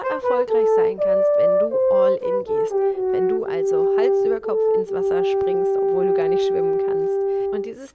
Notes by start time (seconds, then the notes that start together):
0.02 C5
0.22 B4
0.47 A4
0.98 D5
1.70 C5
2.21 B4
2.46 A4
2.70 G4
2.94 F#4
3.43 G4
4.41 A4
4.86 G4